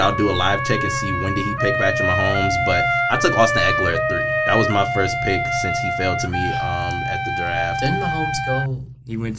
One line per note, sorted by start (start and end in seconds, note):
0.00 1.58 C#5
1.58 2.34 D#5
2.34 3.13 F5
3.13 3.92 D5
3.93 4.70 D#5
4.70 6.28 F5
6.32 8.66 G5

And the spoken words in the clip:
I'll do a live check and see when did he pick Patrick Mahomes. But I took Austin Ekeler at three. That was my first pick since he failed to me um, at the draft. Didn't Mahomes go He went.